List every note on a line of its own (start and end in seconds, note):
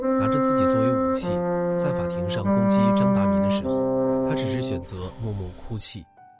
0.00 1.20 C4
1.21 2.41 F3
2.43 3.61 G3
3.61 4.81 C3